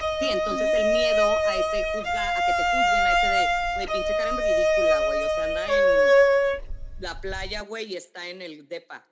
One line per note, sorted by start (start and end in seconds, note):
0.00 2.04 D#5
2.04 3.86 F5
3.88 5.68 D#5
5.68 6.59 C#5